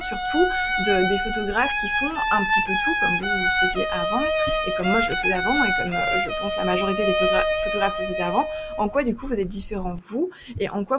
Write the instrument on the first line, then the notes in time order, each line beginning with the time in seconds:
violin
0.00 F#5
1.57 G#5
2.15 A5
2.67 G#5
3.22 F#5
3.75 D#5
4.83 F5
5.10 F#5
5.23 G#5
5.35 F#5
5.91 F5
6.28 D#5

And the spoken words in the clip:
surtout de, des photographes qui font un petit peu tout comme vous, vous le faisiez avant et comme moi je le faisais avant et comme euh, je pense la majorité des photographes le faisaient avant, en quoi du coup vous êtes différent vous et en quoi